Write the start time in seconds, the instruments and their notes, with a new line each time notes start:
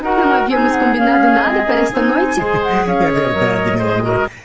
0.00 bassoon D#4, clarinet F#4, oboe A#4, flute F#5
0.49 bassoon C4, clarinet D#4, oboe G#4, flute G#5
0.71 flute F#5
0.97 bassoon C#4, clarinet C#4, flute F5
1.41 bassoon G#3, clarinet C4, flute D#5
1.66 bassoon A#3, clarinet C#4
1.91 bassoon C4, clarinet D#4, flute G#5
2.36 bassoon G#3, clarinet G#4, oboe C5
2.62 flute F#5
2.85 bassoon C#4, oboe C#5, flute F5
3.11 flute D#5
3.32 bassoon F#3, clarinet A#4
3.78 bassoon G#3, clarinet G#4, oboe C5
4.02 clarinet F#4, oboe A#4